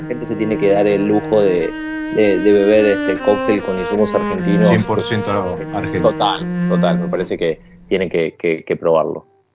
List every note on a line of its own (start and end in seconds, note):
0.00 1.60 D#3
1.60 2.77 D#4
2.77 3.17 D4
3.19 3.58 C4
3.58 3.98 A#3
3.98 4.38 G#3
4.39 4.79 F3
4.80 5.57 A#3
5.57 6.37 D#3
6.39 7.19 F3